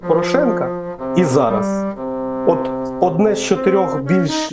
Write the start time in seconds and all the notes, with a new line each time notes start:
0.02 F3
0.97 C3
1.48 G3
1.94 C3
3.53 C4
4.05 C#4
4.27 D#4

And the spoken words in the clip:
Порошенка і зараз. От одне з чотирьох більш